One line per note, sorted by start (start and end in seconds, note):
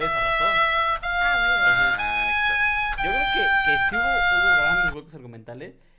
0.00 0.98 E5
1.02 1.98 F5
1.98 2.96 G#5
2.97 3.92 G5
3.92 4.90 F5